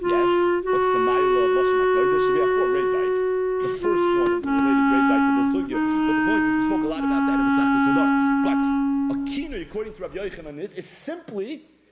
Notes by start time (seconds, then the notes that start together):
0.00 F4
0.63 F#4
3.79 F4
4.41 C#4
5.69 D#4
6.94 C#4